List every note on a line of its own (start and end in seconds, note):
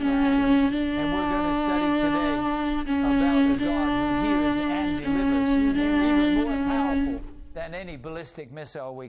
0.00 0.71 C#4
0.71 2.85 D4
2.86 3.57 C#4
3.58 5.01 D4
5.04 5.74 C#4
5.74 6.45 D4
6.45 7.17 C#4